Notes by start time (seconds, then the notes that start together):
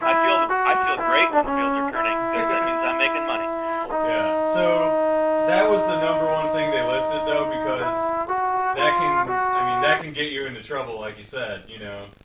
0.01 E4
0.49 F#4
0.98 E4
1.31 D4
1.46 C#4
1.94 E4
3.91 D#4
7.79 E4
8.28 F#4
8.78 F4
9.27 F#4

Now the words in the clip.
I feel the, I feel great when the wheels are turning because that means I'm making money. yeah. So that was the number one thing they listed though because that can I mean that can get you into trouble like you said you know